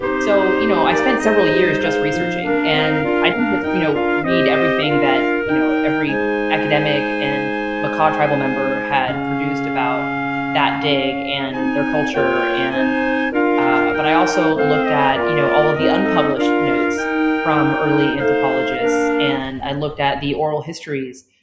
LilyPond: <<
  \new Staff \with { instrumentName = "trumpet" } { \time 4/4 \tempo 4 = 99 c''4. d''8 dis''4 f''4~ | f''2 g''8 f''8 dis''4 | f''4 g''4 gis''2~ | gis''2. f''4~ |
f''2. gis''4 | g''4 gis''4 f''4 g''4 | f''8 dis''8 d''4 dis''4 f''4 | g''2 f''2 | }
  \new Staff \with { instrumentName = "clarinet" } { \time 4/4 g'2 c''2 | ais'2. c''4 | ais'2 c''2~ | c''2. gis'4~ |
gis'1 | cis''4 c''4 ais'2 | c''4 ais'4. a'8 ais'4~ | ais'2 c''4 ais'4 | }
  \new Staff \with { instrumentName = "clarinet" } { \time 4/4 dis'1 | d'8 dis'8 f'8 d'8 dis'8 f'8 g'4 | f'4 dis'2.~ | dis'2. cis'4~ |
cis'2. dis'4 | f'4 dis'4 f'4 dis'4 | c'4 f'4 dis'4 f'4 | dis'2. d'4 | }
  \new Staff \with { instrumentName = "tuba" } { \time 4/4 c'4. ais8 gis8 g8 gis8 f8 | ais8 c'8 d'8 ais8 dis'8 d'8 c'4 | d'4 dis'4 gis2~ | gis2. cis4~ |
cis2 cis'4 c'4 | ais4 c'4 d'4 dis'4 | a4 ais4 c'4 d'4 | dis'2 a4 ais4 | }
>>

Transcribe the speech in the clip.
so you know i spent several years just researching and i didn't just you know read everything that you know every academic and Makah tribal member had produced about that dig and their culture and uh, but I also looked at you know all of the unpublished notes from early anthropologists and I looked at the oral histories